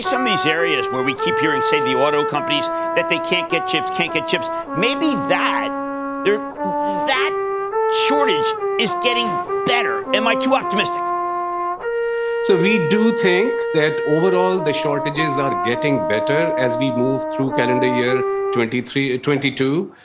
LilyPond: \new Staff \with { instrumentName = "trombone" } { \time 4/4 \tempo 4 = 103 fis'4 g'4 a'2 | e'2 fis'4 e'4 | cis'2.~ cis'16 d'8.~ | d'16 g'4 a'4. g'8 f'8.~ |
f'16 g'4 c'4 f'4.~ f'16~ | f'16 ais'2.~ ais'8.~ | ais'4 dis'4 f'4 dis'4~ | dis'2 d'4 g'4 | }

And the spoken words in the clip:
some of these areas where we keep hearing, say, the auto companies that they can't get chips, can't get chips, maybe that that shortage is getting better. Am I too optimistic? So we do think that overall the shortages are getting better as we move through calendar year 23, 22.